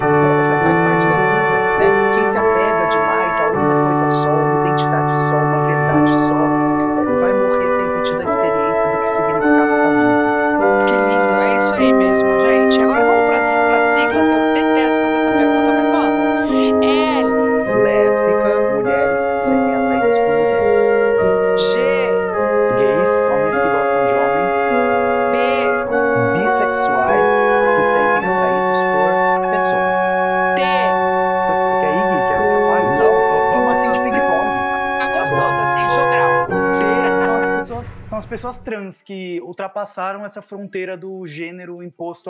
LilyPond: <<
  \new Staff \with { instrumentName = "trumpet" } { \time 4/4 \tempo 4 = 51 d''2 cis''4 d''4~ | d''2. e''4 | fis''4 f''4 dis''4 f''4 | g''2 dis''2 |
f''2 dis''2 | f''2 fis''4 gis''4 | a''4 gis''4 a''2~ | a''4 gis''2 fis''4 | }
  \new Staff \with { instrumentName = "horn" } { \time 4/4 a'1~ | a'2 b'4 a'4~ | a'4 b'4 g'4 ais'4~ | ais'2 gis'8 ais'8 c''4 |
cis''2. c''4 | cis''2. b'4 | cis''1~ | cis''2~ cis''8 b'8 ais'4 | }
  \new Staff \with { instrumentName = "trombone" } { \time 4/4 fis'2 e'4 fis'4~ | fis'2 g'4 e'4 | d'2 c'4 d'4 | dis'2. gis'4~ |
gis'4 ais'2 gis'4~ | gis'2 cis'8 fis'4 f'8 | fis'1~ | fis'2 f'4 cis'4 | }
  \new Staff \with { instrumentName = "tuba" } { \time 4/4 d8 e8 fis8 g8 a4 d4~ | d4 d'4 b4 cis'4 | d'4 g4 c'4 ais4 | dis'4 d'4 c'4 gis4 |
cis'8 c'8 ais8 gis8 fis4 gis4 | cis'4 b4 ais4 gis4 | fis2.~ fis8 gis8 | a8 b8 cis'4 cis4 fis4 | }
>>